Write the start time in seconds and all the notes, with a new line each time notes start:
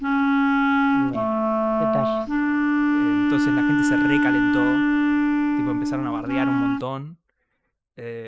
0.00 C#4
1.13 A3
2.27 D4
6.23 C#4